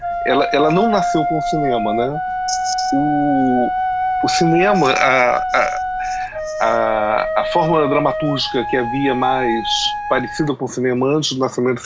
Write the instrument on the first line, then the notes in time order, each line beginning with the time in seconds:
flute
0.00 F5
2.07 F#5
6.31 D#5
8.39 G#5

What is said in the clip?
ela, ela não nasceu com o cinema, né? O, o cinema, a, a, a, a fórmula dramatúrgica que havia mais parecida com o cinema antes do nascimento do